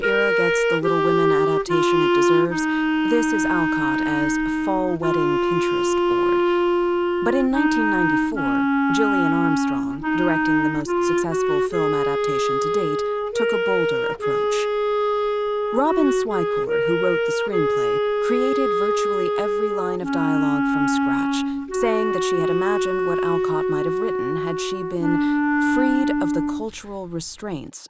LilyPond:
\new Staff \with { instrumentName = "clarinet" } { \time 4/4 \tempo 4 = 72 ais'4 g'4 f'4 dis'4~ | dis'2 f'2~ | f'4 dis'4 cis'2 | dis'4 f'8 fis'8 gis'2 |
ais'4 gis'2 fis'8 gis'8 | ais'4 gis'2. | cis'2 fis'2~ | fis'2 d'2 | }